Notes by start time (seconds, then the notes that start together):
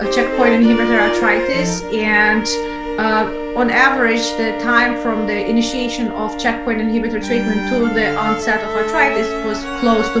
0.00 C4 D#4 G4 C5
0.30 A4
0.61 D4 F4 A#4 D5
0.92 D#4
1.20 F4 C5
1.50 F3 D#4 A4
1.67 A#4
1.79 A#3 D4 A#4
3.61 F5
7.20 G3 G5
7.81 D3 A4 F5
8.39 A3 E5
8.98 C#4
9.58 A#3 C#5 F#5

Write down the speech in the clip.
checkpoint inhibitor arthritis and uh, on average, the time from the initiation of checkpoint inhibitor treatment to the onset of arthritis was close to